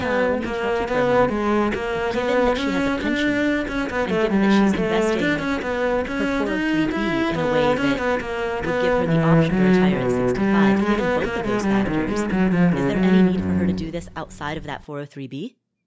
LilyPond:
\new Staff \with { instrumentName = "cello" } { \time 4/4 \tempo 4 = 139 b4 ais4 b4 gis4 | ais4 b4 cis'4 d'4~ | d'8 cis'8 b8 a8 g4 a4 | d'8 cis'8 b4 cis'4 dis'4 |
e'4 b4 cis'8 b8 ais4 | b4 e4 fis4 b,4 | g4 gis8 b8 ais8 gis8 g8 dis8 | gis8 fis8 f8 cis8 fis4 fis,4 | }